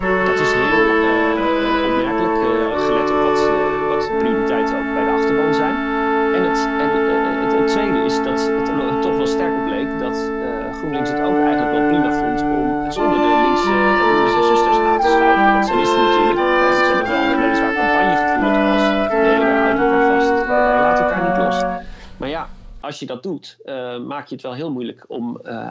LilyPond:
<<
  \new Staff \with { instrumentName = "flute" } { \time 4/4 \tempo 4 = 88 cis''2 b'4 cis''4 | d''2 e''2~ | e''1~ | e''1 |
fis''2. a''4 | ais''4 a''4 g''4 a''4 | g''2 fis''4 e''4~ | e''4 fis''4 d''4 cis''4 | }
  \new Staff \with { instrumentName = "oboe" } { \time 4/4 a'2 b'4 a'4~ | a'1~ | a'1~ | a'1~ |
a'2. d''4~ | d''2 g'4 c''4 | d''4 f''8 a'4. b'4 | a'8 g'8 fis'2. | }
  \new Staff \with { instrumentName = "clarinet" } { \time 4/4 fis'4 e'2. | fis'2 cis'2~ | cis'1~ | cis'1 |
d'2. f'4~ | f'2 e'4 f'4~ | f'4 e'4 d'2 | cis'2 b4 ais4 | }
  \new Staff \with { instrumentName = "bassoon" } { \time 4/4 fis8 gis8 a4 gis4 a4 | d2 a2~ | a1~ | a1 |
d2. d'4 | g8 a8 ais8 a8 ais8 g8 a4 | b4 cis'4 d'4 g4 | a4 ais4 b4 fis4 | }
>>